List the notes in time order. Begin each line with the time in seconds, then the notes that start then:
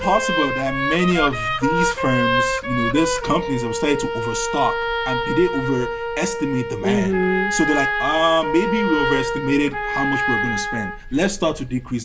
0.00 C5
0.65 C#5
0.98 D#5
1.13 F5
1.32 D#5
1.61 A#4
1.96 C5
2.62 C#5
2.94 B4
3.21 A#4
7.12 G#4
8.41 A#4
9.72 G#4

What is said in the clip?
possible that many of these firms, you know, these companies have started to overstock and did they overestimate demand? Mm-hmm. So they're like, uh, maybe we overestimated how much we're going to spend. Let's start to decrease